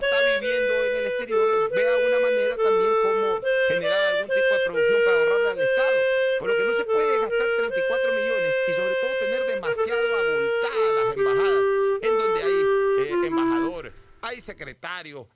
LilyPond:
\new Staff \with { instrumentName = "clarinet" } { \time 4/4 \tempo 4 = 140 cis''4 b'2 a'4 | b'2 a'2 | c''4 d''4 c''4 ais'4~ | ais'4 c''2 ais'4 |
a'4 ais'4 c''2~ | c''2~ c''8 ais'16 a'16 ais'4~ | ais'4 a'4 g'2 | a'4 g'4. f'8 e'4 | }